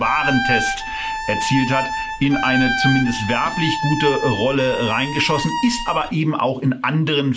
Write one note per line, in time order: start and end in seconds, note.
0.00 0.76 G5
0.79 2.30 A5
2.30 3.05 G5
3.05 4.57 A5
4.57 6.09 A#5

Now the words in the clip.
Warentest erzielt hat, in eine zumindest werblich gute Rolle reingeschossen, ist aber eben auch in anderen